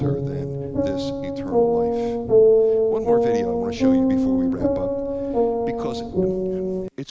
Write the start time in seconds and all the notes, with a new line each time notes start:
0.00 C#3
0.74 C#4
1.51 A#3
2.28 A3
3.05 A#3
3.80 C4
4.60 C#4
5.33 A#3
6.15 F#3